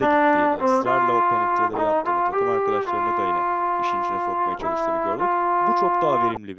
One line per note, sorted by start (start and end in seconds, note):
0.01 0.58 D4
0.58 0.85 C4
0.85 1.71 F4
1.77 2.05 D#4
2.05 2.32 F4
2.32 2.86 G4
2.86 4.59 F4
4.61 5.19 E4
5.19 6.34 F4